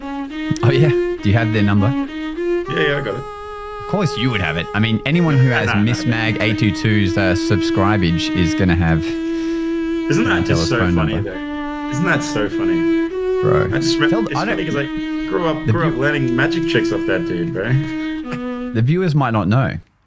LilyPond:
\new Staff \with { instrumentName = "viola" } { \time 4/4 \tempo 4 = 102 cis'8 dis'8 f'4 dis'4 cis'8 dis'8 | f'8 g'8 gis'2.~ | gis'8. ais'4 dis'2 e'16~ | e'4.~ e'16 dis'4 e'4~ e'16~ |
e'2.~ e'16 d'8.~ | d'4~ d'16 e'4 fis'4 e'8.~ | e'16 dis'2~ dis'8. e'4~ | e'2 dis'4 b4 | }